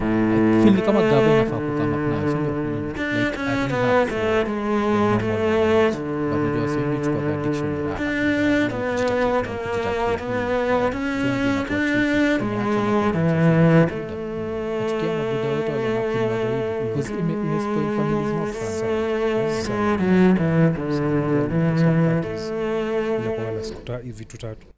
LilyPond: \new Staff \with { instrumentName = "cello" } { \time 4/4 \tempo 4 = 81 a,4 a4 d2 | d'8 cis'8 b8 a8 gis4 a4 | d2~ d8. d'4 b16~ | b8. ais4 b4 cis'4 d'16~ |
d'8. gis4 e4 a4~ a16~ | a2. gis4~ | gis4 a4. gis8 fis8 e8 | d4 e4 a2 | }